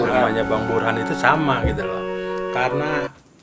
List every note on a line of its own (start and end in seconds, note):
0.00 2.67 F#3
0.00 1.76 C#4
0.00 1.76 A4
0.00 1.78 F#5
1.76 3.07 F#4
1.76 2.67 A#4
1.76 2.67 C#5
2.67 2.88 B3
2.67 3.07 B4
2.67 3.07 D5
2.88 3.07 C#4